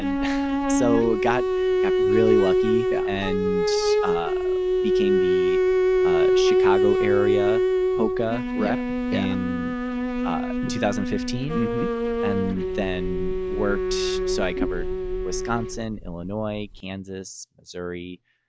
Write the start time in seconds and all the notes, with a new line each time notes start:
0.00 C#4
1.01 F#4
3.21 G#4
4.26 F#4
8.28 B3
11.48 A#3
12.56 F#3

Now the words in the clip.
And so got got really lucky Yeah. and uh, became the uh, Chicago area Hoka Yeah, rep yeah. in uh, 2015, Mm-hmm. and then worked. So I covered Wisconsin, Illinois, Kansas, Missouri,